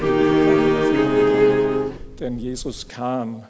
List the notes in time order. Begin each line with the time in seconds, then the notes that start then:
0.00 D#3 A#3 D#4 G4
0.95 C3 G#3 G#4